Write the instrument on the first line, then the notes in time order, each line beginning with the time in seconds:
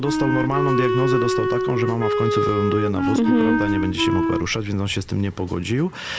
clarinet
0.00 D#4
0.49 F#4
1.96 G#4
2.92 C#4
3.20 D#4
3.93 E4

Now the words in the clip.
dostał normalną diagnozę, dostał taką, że mama w końcu wyląduje na wózku, mhm. prawda, nie będzie się mogła ruszać, więc on się z tym nie pogodził